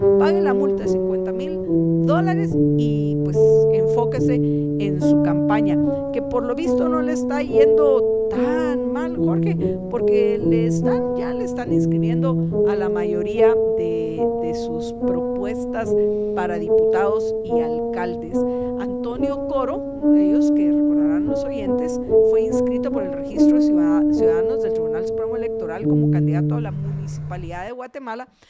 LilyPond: \new Staff \with { instrumentName = "tuba" } { \time 4/4 \tempo 4 = 72 g4 fis4 e4 d4 | a4 d4 d'4 cis'4 | b4 a4 b4 e8 fis8 | gis8 e8 b4 e4 gis4 |
a4 ais4 b4 gis4 | a4 ais4 b4 cis'4 | d'4. cis'8 b8 a8 b8 cis'8 | d'4 a2 d4 | }